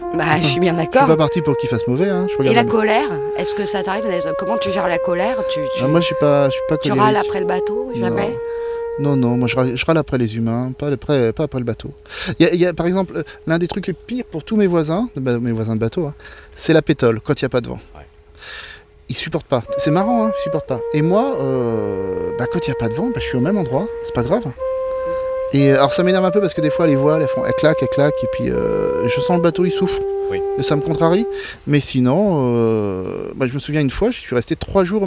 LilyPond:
\new Staff \with { instrumentName = "horn" } { \time 4/4 \tempo 4 = 61 f'4 ais'4 gis'2 | cis''4 c''2 gis'4 | ais'2 gis'2~ | gis'1~ |
gis'1 | cis''4 ais'2.~ | ais'4 c''4 d''4 c''4~ | c''4 b'4 g'2 | }